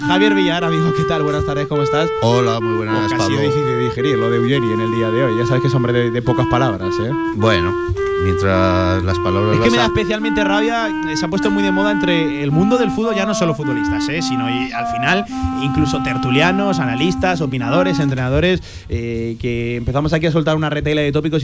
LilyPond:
\new Staff \with { instrumentName = "clarinet" } { \time 4/4 \tempo 4 = 106 d'4 g'2 a'4 | g'8 f'8 e'4 a'4 g'4 | f'2. e'4 | f'8 e'8 f'4 g'4 e'4 |
f'2 d'4 dis'4 | d'2 c'4 a4 | d'4 c'4 ais4 c'4~ | c'2. cis'4 | }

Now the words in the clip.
Javier Villar, amigo, ¿qué tal? Buenas tardes, ¿cómo estás? Hola, muy buenas, que ha sido difícil de digerir lo de Eugeni en el día de hoy. Ya sabes que es hombre de, de pocas palabras, ¿eh? Bueno, mientras las palabras Es que me da especialmente rabia, eh, se ha puesto muy de moda entre el mundo del fútbol, ya no solo futbolistas, ¿eh? sino y al final incluso tertulianos, analistas, opinadores, entrenadores, eh, que empezamos aquí a soltar una retaila de tópicos